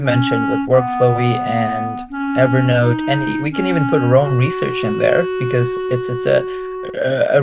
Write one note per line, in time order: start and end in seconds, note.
0.00 0.68 C#4
0.68 2.07 B3
2.08 2.78 C#4
2.79 3.49 D#4
3.49 4.18 C#4
4.20 6.96 F#4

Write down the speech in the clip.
mentioned with Workflowy and Evernote, and we can even put Roam Research in there because it's it's a a